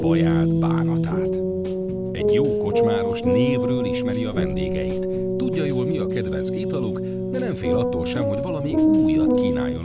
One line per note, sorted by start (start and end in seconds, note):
0.00 1.09 E3
1.11 2.17 F#3
2.17 2.71 G#3
2.71 3.23 A#3
3.23 4.32 B3
4.35 7.63 F#3
7.63 8.15 B3
8.15 8.70 C#4
8.72 9.26 D#4
9.26 9.78 B3